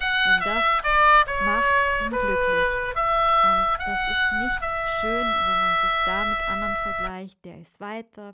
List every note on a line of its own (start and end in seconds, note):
0.00 0.40 F#5
0.40 0.82 E5
0.83 1.25 D5
1.26 2.10 C#5
2.11 2.95 B4
2.95 3.78 E5
3.78 4.61 F#5
4.61 7.10 E5